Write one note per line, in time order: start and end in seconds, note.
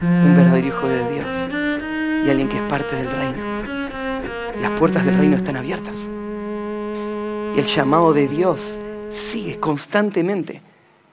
0.00 0.60 F3
0.60 1.21 A#3
1.23 1.50 C4
1.50 1.80 D4
1.80 2.40 D#4
2.42 2.72 G#3
2.75 3.04 A#3
3.04 3.34 C4
3.34 3.65 G#3
3.65 3.91 C#4
3.91 4.21 C4
4.26 4.53 A#3
4.53 4.83 G#3
4.83 5.44 F#3
5.47 9.70 G#3